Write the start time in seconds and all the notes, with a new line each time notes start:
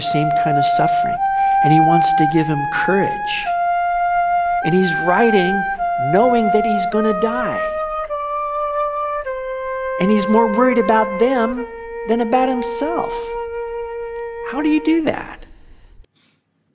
0.00 F5
1.16 G5
2.31 G#5
3.45 F5
4.61 G5
5.77 F5
6.91 D#5
8.08 D5
9.24 C5
11.55 A#4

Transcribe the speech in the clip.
same kind of suffering. And he wants to give them courage. And he's writing knowing that he's going to die. And he's more worried about them than about himself. How do you do that?